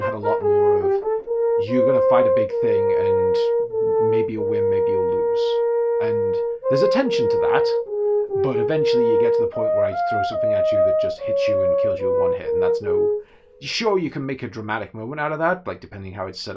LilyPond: \new Staff \with { instrumentName = "horn" } { \time 4/4 \tempo 4 = 145 c''8 ais'8 gis'4 g'8 a'8 ais'4 | c''2 ais'2~ | ais'4 a'4. ais'4.~ | ais'1 |
c''4 ais'2 gis'4 | g'8 gis'8 ais'2 dis''4 | f''4 dis''2 cis''4~ | cis''4 b'4 ais'4 gis'4 | }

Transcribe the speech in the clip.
had a lot more of you're gonna fight a big thing and maybe you'll win, maybe you'll lose, and there's a tension to that. But eventually, you get to the point where I throw something at you that just hits you and kills you in one hit, and that's no. Sure, you can make a dramatic moment out of that, like depending how it's set